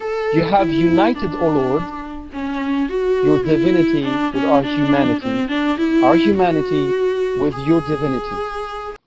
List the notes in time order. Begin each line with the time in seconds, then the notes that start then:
0.00 A4
0.58 E4
1.14 D4
2.32 C#4
2.89 F#4
3.44 E4
4.04 D4
4.32 C#4
4.62 D4
5.21 C4
5.48 D4
5.77 E4
6.34 F#4
7.52 G#4